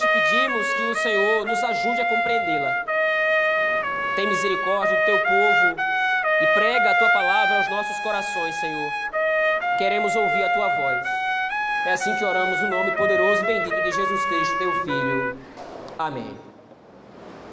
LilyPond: \new Staff \with { instrumentName = "trumpet" } { \time 4/4 \tempo 4 = 125 dis''4 cis''4 dis''4 f''4~ | f''2 dis''2 | cis''2 dis''4 f''4 | fis''4 dis''4 f''4 g''4 |
gis''2. dis''4 | f''2. fis''4 | gis''4 fis''4. e''8 dis''4 | e''8 dis''8 cis''2 b'4 | }